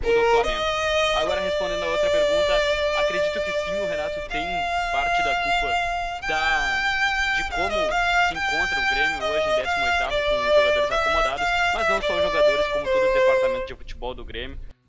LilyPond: \new Staff \with { instrumentName = "violin" } { \time 4/4 \tempo 4 = 140 ais'4 dis''2 d''4~ | d''1~ | d''2 f''2~ | f''2~ f''8 g''4.~ |
g''4. f''8 dis''8 f''4 g''8~ | g''4. dis''4 f''4 d''8~ | d''4. e''4 f''4 e''8 | d''2 c''2 | }